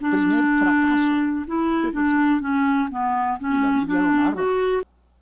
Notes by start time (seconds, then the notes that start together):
0.00 D4
1.46 E4
1.92 D4
2.40 C#4
2.90 B3
3.39 C#4
3.86 D4
4.34 F#4